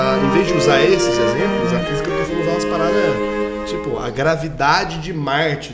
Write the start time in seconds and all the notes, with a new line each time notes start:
0.00 G3 G4 A#4 D#5
0.43 A3 F4 C5
0.89 A#3 A#4 D5
1.15 G#3
1.36 G3 A#3 D#5
1.62 F3
1.80 D#3 D#4 G#4
2.07 G4 C#5
2.28 G#3 G#4 C5